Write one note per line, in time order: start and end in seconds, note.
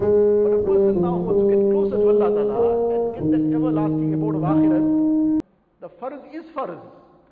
0.00 0.64 G#3
0.64 0.95 G3
0.95 1.26 F3
1.28 1.91 G3
1.91 2.54 G#3
2.55 3.19 A#3
3.19 4.46 D#3
4.46 5.40 D#4